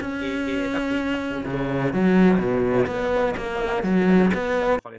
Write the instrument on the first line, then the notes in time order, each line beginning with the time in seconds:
cello
0.00 C#4
1.45 C#3
1.93 F#3
2.37 B2
2.86 B3
3.36 A#3
3.83 F#3
4.34 B3